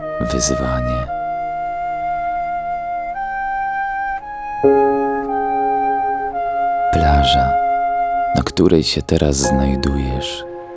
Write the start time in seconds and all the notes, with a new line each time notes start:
0.00 D#5
1.06 F5
3.13 G5
4.20 G#5
5.26 G5
6.32 F5